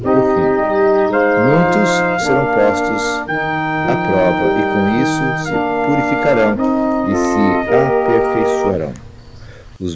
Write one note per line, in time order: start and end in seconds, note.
0.00 0.57 C4
0.00 2.18 D#4
0.00 1.11 G4
0.00 1.12 D#5
0.57 1.07 G3
1.07 1.62 G#3
1.07 2.20 C5
1.07 3.27 F5
1.64 2.18 F3
2.18 3.27 A#3
2.18 3.27 D4
2.18 7.10 A#4
3.27 3.82 D#3
3.27 5.47 D#4
3.27 5.45 G5
3.83 4.38 F3
4.40 4.93 G3
4.93 5.48 D#3
5.45 6.55 A#3
5.45 6.55 D4
5.45 6.54 F5
6.55 7.64 C4
6.55 7.08 D#4
6.55 8.76 D#5
7.08 7.62 F4
7.08 7.64 A4
7.66 8.76 A#3
7.66 8.75 G4
7.66 8.75 A#4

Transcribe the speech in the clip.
o fim. Muitos serão postos à prova e com isso se purificarão e se aperfeiçoarão. Os